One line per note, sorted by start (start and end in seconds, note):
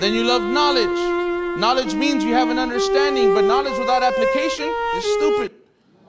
0.00 1.82 F4
1.83 2.73 D#4
2.73 3.64 G4
3.66 4.57 C5
4.57 5.03 A#4
5.03 5.48 G#4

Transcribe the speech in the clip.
Then you love knowledge. Knowledge means you have an understanding, but knowledge without application is stupid.